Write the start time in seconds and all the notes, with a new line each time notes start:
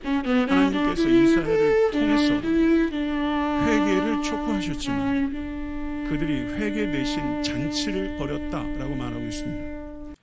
0.04 C#4
0.24 B3
0.47 C#4
0.71 D4
0.96 E4
1.45 A4
1.92 D4
2.43 E4
2.91 D4
4.84 C#4
5.32 D4